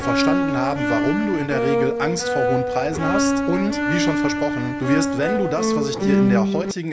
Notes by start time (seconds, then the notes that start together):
0.00 C#4
0.75 D4
1.49 A#3
2.19 B3
2.98 C#4
3.70 D4
4.82 C#4
5.20 B3
5.57 A3
5.99 G3